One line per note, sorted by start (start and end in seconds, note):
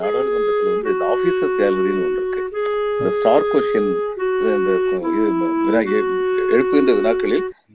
0.00 0.83 G#4
0.83 2.50 F#4
2.50 4.16 G#4
4.16 5.00 F#4
5.00 5.83 E4
5.83 7.50 F#4